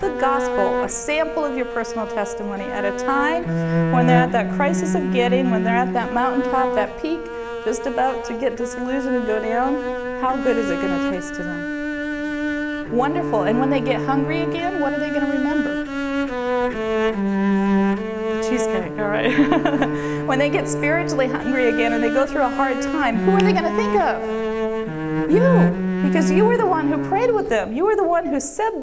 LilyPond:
\new Staff \with { instrumentName = "cello" } { \time 4/4 \tempo 4 = 70 b4 ais2 b4 | e4 fis2 b4 | ais2 b2 | cis'4 d'2 d4~ |
d4 d'4. cis'8 b8 a8 | g4 a4 d2~ | d4 d'4 cis'4 fis8 gis8 | a4 dis8 f8 fis4 cis4 | }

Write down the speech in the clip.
the gospel, a sample of your personal testimony at a time when they're at that crisis of getting, when they're at that mountaintop, that peak, just about to get disillusioned and go down, how good is it going to taste to them? Wonderful. And when they get hungry again, what are they going to remember? The cheesecake, all right. when they get spiritually hungry again and they go through a hard time, who are they going to think of? You. Because you were the one who prayed with them. You were the one who said